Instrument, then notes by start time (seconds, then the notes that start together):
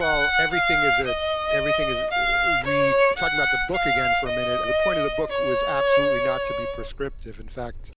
violin
0.00 F#5
0.50 F5
1.05 D#5
2.10 F5
2.65 C#5
3.15 F#5
3.73 F5
4.25 D#5
5.29 C#5